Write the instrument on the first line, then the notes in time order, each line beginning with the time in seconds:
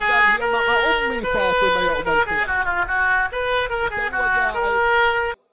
oboe
0.00 G#4
0.40 A#4
1.23 B4
2.05 A#4
2.26 G#4
2.46 F#4
2.64 F4
2.87 F#4
3.32 B4
3.69 A#4
3.90 G#4
4.11 F#4
4.54 A#4